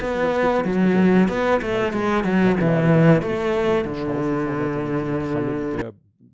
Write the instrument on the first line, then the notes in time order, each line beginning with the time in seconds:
cello
0.00 B3
0.64 F#3
1.28 B3
1.61 A3
1.92 G#3
2.24 F#3
2.60 E3
3.21 A3
3.84 D3